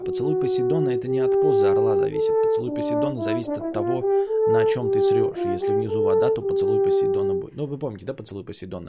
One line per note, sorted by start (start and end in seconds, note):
0.00 1.04 F#4
1.04 2.11 G4
2.11 2.64 A4
2.66 3.16 D4
3.16 3.43 E4
3.46 3.59 D4
3.59 3.73 E4
3.74 4.00 F4
4.00 4.26 G4
4.26 4.79 A4
4.79 5.33 G4
5.35 5.59 F4
5.59 5.86 G4
5.88 6.40 A4
6.40 7.47 G4